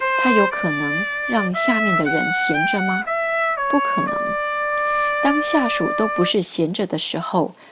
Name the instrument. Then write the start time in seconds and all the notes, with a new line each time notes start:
trumpet
0.00 C5
0.51 D5
1.53 E5
2.04 F#5
2.54 G5
2.78 F#5
3.06 E5
3.56 C#5
4.06 D5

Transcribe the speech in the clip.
他有可能让下面的人闲着吗？不可能。当下属都不是闲着的时候，